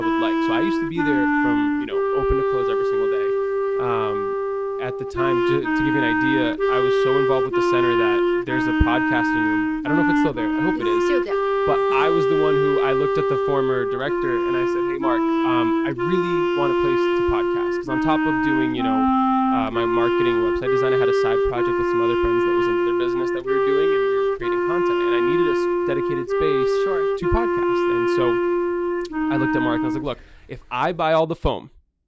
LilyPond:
\new Staff \with { instrumentName = "clarinet" } { \time 4/4 \tempo 4 = 64 e'4 d'4 g'2~ | g'4. f'8 dis'4 g'4 | f'4 dis'4. d'8 dis'8 f'8 | g'2. f'4 |
e'4 f'2 dis'4 | c'4 f'4 g'4 f'4~ | f'4 g'4 f'2 | g'4 f'2 dis'4 | }